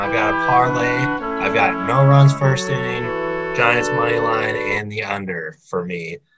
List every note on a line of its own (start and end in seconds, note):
0.01 1.19 E3
0.01 0.62 E4
0.01 0.61 G4
0.01 1.18 B4
0.61 1.19 D4
0.61 1.21 F#4
1.18 1.79 A3
1.18 2.39 C#4
1.18 2.41 E4
1.18 3.58 C#5
1.80 2.40 G#3
2.40 3.00 F#3
2.40 4.78 F#4
2.40 4.78 A4
3.00 3.60 E3
3.60 4.78 D3
3.60 4.78 B4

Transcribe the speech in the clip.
I've got a parlay. I've got no runs first inning, Giants money line, and the under for me.